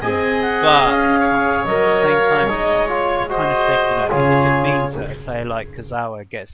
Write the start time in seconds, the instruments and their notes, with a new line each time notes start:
0.00 double bass C4, trombone G#4, oboe D#5, clarinet G#5
0.41 clarinet F#5
0.82 double bass C#4, clarinet F5
1.19 oboe C#5
1.64 double bass F#3, trombone A#4, clarinet D#5
2.08 clarinet F5
2.45 double bass G#3, trombone D#4, clarinet D#5
2.87 trombone F4, clarinet C#5
3.29 trombone F#4, oboe C5, clarinet D#5
4.09 double bass C#3, trombone F4, oboe G#4, clarinet C#5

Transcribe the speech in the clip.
Yeah. But you can't. At the same time, I I kind of think, you know, if it means that a player like Kurzawa gets